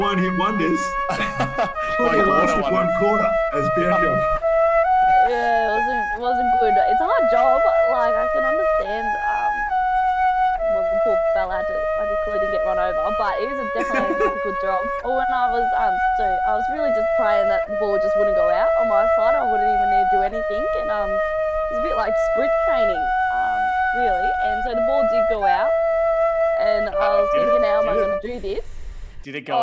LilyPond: \new Staff \with { instrumentName = "flute" } { \time 4/4 \tempo 4 = 68 cis''2 dis''4 e''4 | dis''4 e''8 fis''8 gis''4 fis''4 | e''4 dis''4 gis''4 fis''4 | e''4 dis''2 cis''4~ |
cis''4 fis''2 e''4 | dis''4 e''4 fis''4 dis''4~ | dis''4 e''4 fis''2 | e''8. g''16 e''4. d''4. | }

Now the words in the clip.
one hit wonders. one Claudia quarter lasted one. one quarter as boundary umpire. yeah, it wasn't it wasn't good. It's a hard job. Like I can understand. Um, well, the poor fella had to. I clearly didn't get run over, but it is a definitely a difficult job. Or when I was um, so I was really just praying that the ball just wouldn't go out on my side. I wouldn't even need to do anything, and um, it was a bit like sprint training, um, really. And so the ball did go out, and I Uh, was it? thinking, how am I going to do this? Did it go Oh.